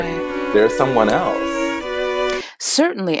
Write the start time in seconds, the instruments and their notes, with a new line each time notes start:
0.00 cello B3, viola D4, violin F#4 B4
0.29 cello C#4
0.59 cello D4, viola F#4, violin B4
1.21 cello C#4, viola E4, violin C#5
1.51 violin A#4
1.80 cello B3, viola F#4, violin B4 D5